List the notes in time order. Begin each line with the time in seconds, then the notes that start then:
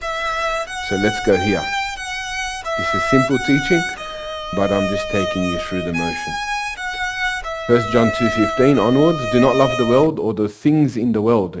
0.01 E5
0.66 F#5
1.31 G5
1.96 F#5
2.64 E5
3.30 F#5
3.97 D#5
5.93 G#5
6.76 F#5
7.43 E5
8.74 D#5